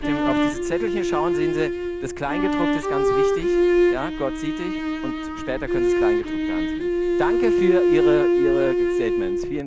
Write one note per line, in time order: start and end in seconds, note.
0.02 0.54 D4
0.54 2.24 F4
2.28 2.82 D4
2.82 3.39 G4
3.41 3.96 F4
3.96 5.66 D#4
5.66 6.23 F4
6.24 6.79 D#4
6.79 9.60 F4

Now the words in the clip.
dem, auf diese Zettelchen schauen, sehen Sie, das Kleingedruckte ist ganz wichtig. Ja, Gott sieht dich und später können Sie das Kleingedruckte ansehen. Danke für Ihre, Ihre Statements. Vielen